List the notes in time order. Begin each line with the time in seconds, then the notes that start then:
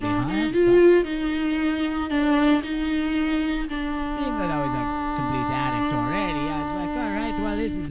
0.01 D4
0.28 D#4
0.53 F4
1.04 D#4
2.09 D4
2.63 D#4
3.68 D4